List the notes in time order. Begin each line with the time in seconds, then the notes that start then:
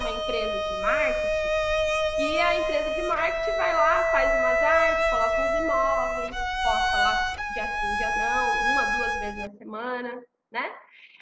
0.00 D#5
3.17 E5
6.31 F#5
7.37 G#5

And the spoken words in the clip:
uma empresa de marketing e a empresa de marketing vai lá, faz umas artes, coloca uns imóveis, posta lá dia sim, dia não, uma, duas vezes na semana né?